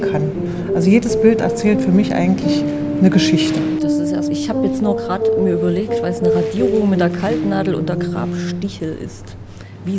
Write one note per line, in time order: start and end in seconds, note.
0.00 0.34 G3
0.35 0.66 F3
0.66 1.01 G3
1.07 1.38 A3
1.38 1.71 A#3
1.71 2.40 C4
2.42 3.11 D4
3.11 3.80 D#4
3.80 4.49 D4
4.52 4.83 C4
4.83 5.18 A#3
5.18 5.87 A3
5.87 6.20 A#3
6.20 6.54 A3
6.58 6.91 G3
6.91 7.25 F3
7.25 7.94 D#3
7.94 8.63 F3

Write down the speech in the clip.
kann. Also jedes Bild erzählt für mich eigentlich eine Geschichte. Das ist erst, ich habe jetzt nur gerade mir überlegt, weil es eine Radierung mit der Kaltnadel und der Grabstichel ist, wie